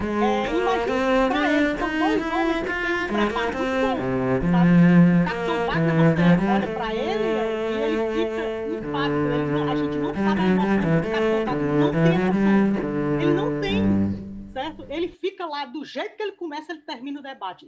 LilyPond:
\new Staff \with { instrumentName = "cello" } { \time 4/4 \tempo 4 = 136 gis4 ais4 c'4 d'4 | dis'4 e'4 f'4 gis8 ais8 | c'4 c4 f2 | ais4 e4 f8 g8 a4~ |
a1 | d2. g8 fis8 | g8 e8 a4 d4 e8 fis8 | g4 d2 g,4 | }